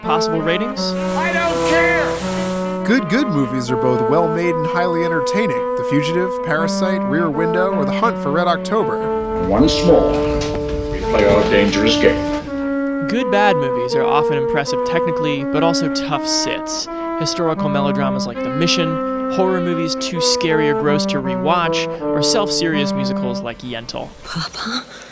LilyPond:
\new Staff \with { instrumentName = "bassoon" } { \time 4/4 \tempo 4 = 82 a8 gis8 fis4 e4 fis4 | gis4 a4 b2~ | b4 g4 a8 g8 fis4 | a4 d2 a4 |
d'4 cis'4 b4 ais4 | b4 cis'4 dis'4 e'4 | g4 c'2~ c'8 b8 | a8 g8 fis8 e8 d4 g4 | }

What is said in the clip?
possible ratings? I don't care. Good, good movies are both well made and highly entertaining. The Fugitive, Parasite, Rear Window, or The Hunt for Red October. Once more, we play our dangerous game. Good bad movies are often impressive technically, but also tough sits. Historical melodramas like The Mission, horror movies too scary or gross to rewatch, or self serious musicals like Yentl. Papa,